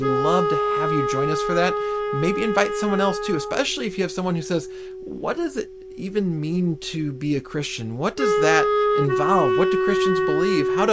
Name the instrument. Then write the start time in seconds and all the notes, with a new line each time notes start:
clarinet
0.00 G#4
3.64 F#4
8.17 G#4
9.07 F#4